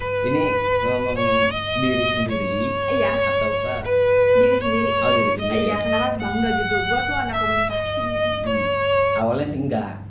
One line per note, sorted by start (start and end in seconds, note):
0.00 1.15 B4
1.15 1.50 C#5
1.50 2.27 D#5
2.28 3.82 C#5
3.85 4.60 B4
4.60 5.37 C#5
5.38 6.15 D#5
6.19 7.33 F#5
7.33 7.69 E5
7.69 8.45 D#5
8.45 9.22 C#5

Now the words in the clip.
Ini ngomongin diri sendiri iya. ataukah diri sendiri. Oh diri sendiri? iya kenapa bangga gitu? Gue tuh anak komunikasi. Hmm. Awalnya sih enggak.